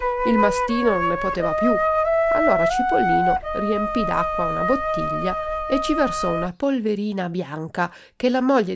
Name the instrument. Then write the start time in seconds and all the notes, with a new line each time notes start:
flute
0.00 B4
0.68 C#5
1.38 D#5
2.04 E5
2.70 F#5
3.42 D#5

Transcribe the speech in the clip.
Il mastino non ne poteva più. Allora Cipollino riempì d'acqua una bottiglia e ci versò una polverina bianca che la moglie